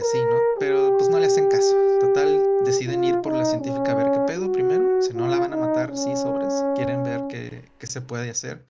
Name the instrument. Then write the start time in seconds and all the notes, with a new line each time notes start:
horn
0.00 A#4
0.56 G4
2.86 F4
3.22 D#4
3.58 C#4
4.35 F#4
5.14 F4
5.49 D#4
5.86 C#4